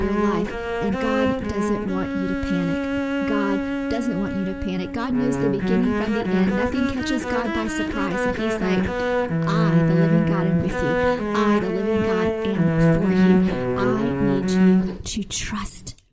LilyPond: \new Staff \with { instrumentName = "cello" } { \time 4/4 \tempo 4 = 129 gis4 ais4 c'4 gis4 | cis'1~ | cis'2. cis4 | fis8 gis8 ais8 fis8 b8 cis'8 dis'8 b8 |
e'8 dis'8 cis'8 b8 a8 fis8 b4 | e2. b4 | gis4 a2 e4 | fis4 b,4 cis4 fis4 | }